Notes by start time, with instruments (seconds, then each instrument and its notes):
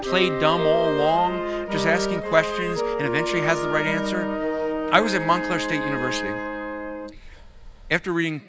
0.00 bassoon C4, clarinet G4, oboe C5, flute D#5
0.56 bassoon A#3
1.12 bassoon G#3, clarinet F4
1.67 bassoon G3, clarinet G4, oboe A#4
2.21 bassoon G#3, clarinet G#4, oboe C5
2.73 bassoon A#3, oboe A#4, flute D5
3.02 clarinet F4
3.30 bassoon G#3
3.83 bassoon G3, clarinet D#4, flute D#5
4.40 bassoon D#3
4.93 bassoon G#3, oboe G#4, flute C5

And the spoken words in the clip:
played dumb all along, just asking questions and eventually has the right answer. I was at Montclair State University after reading